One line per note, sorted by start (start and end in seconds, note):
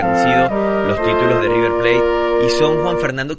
0.00 0.48 F3
0.00 0.48 C4
0.00 0.48 A4
0.00 0.48 F5
0.48 0.96 G3
0.48 0.98 G4
0.48 0.95 A#4
0.48 1.43 D#5
0.95 1.44 A3
0.95 3.09 F4
0.95 1.43 C5
1.44 3.09 A#3
1.44 3.09 A#4
1.44 3.09 D5